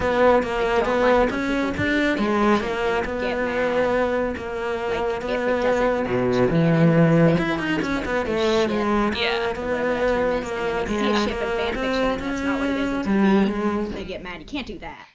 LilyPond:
\new Staff \with { instrumentName = "cello" } { \time 4/4 \tempo 4 = 138 b4 ais4 b4 cis'4 | d'4 gis4 ais4 b4~ | b2 ais2 | b2 b,4 e4~ |
e4 e'8 dis'8 cis'8 b8 a4 | gis4 ais4 b2 | ais4 gis4 ais4 c'4 | cis'2 g4 gis4 | }